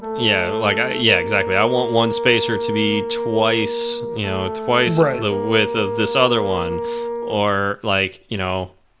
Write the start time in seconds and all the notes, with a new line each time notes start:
0.00 A3
1.05 A#3
4.22 A3
5.27 A#3